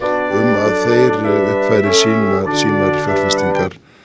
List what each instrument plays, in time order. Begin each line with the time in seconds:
0.00 tuba B3, trombone D4, horn F#4, trumpet D5
0.29 horn G4
0.62 tuba F#3, horn A4
1.22 tuba G3, horn B4, trumpet E5
1.82 tuba A3, trombone C#4, horn A4
2.16 horn G4
2.44 tuba D3, trombone D4, horn F#4, trumpet D5
3.06 tuba G3, horn B4, trumpet E5
3.37 trumpet F#5
3.53 trumpet G5